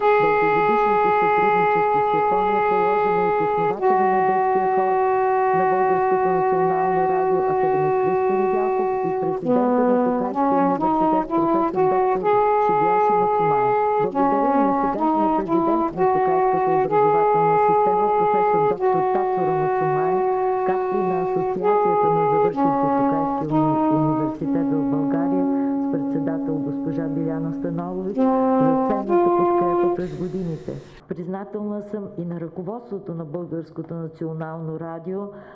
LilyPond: \new Staff \with { instrumentName = "saxophone" } { \time 4/4 \tempo 4 = 64 gis'1 | fis'1~ | fis'2 b4 cis'8 dis'8 | e'8 fis'8 gis'2 cis'4 |
dis'8 e'8 fis'4 gis'2 | fis'2. gis'4 | cis'4 dis'4 cis'2~ | cis'2 c'4 f'4 | }